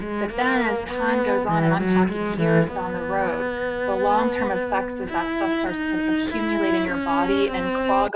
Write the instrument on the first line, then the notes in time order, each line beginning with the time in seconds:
cello
0.00 G#3
0.29 A#3
0.87 B3
1.48 E3
1.78 F#3
2.08 G#3
2.37 E3
2.67 B3
5.08 E4
5.67 D#4
6.30 E4
6.88 C#4
7.47 C4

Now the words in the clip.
But then as time goes on, and I'm talking years down the road, the long term effects is that stuff starts to accumulate in your body and clog